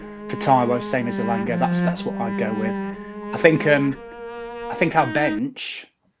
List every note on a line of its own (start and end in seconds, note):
0.00 0.97 G#3
0.97 1.47 G3
1.48 1.95 F3
1.95 2.93 G3
2.93 3.92 G#3
3.93 4.91 A#3
4.94 5.39 D#4